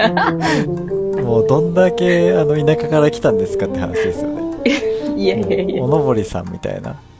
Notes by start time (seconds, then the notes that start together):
0.02 F3
0.22 E3
0.45 D3
0.66 F3
0.88 G3
1.27 A3
1.75 A#3
2.18 A3
2.58 A#3
3.25 A3
3.47 G3
3.69 C4
3.91 A3
4.14 D4
4.35 E4
4.57 C#4
4.79 A3
5.00 D4
5.23 A#3
5.45 G3
5.85 A3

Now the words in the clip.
もうどんだけあの田舎から来たんですかって話ですよねいやいやいやお。のぼりさんみたいな、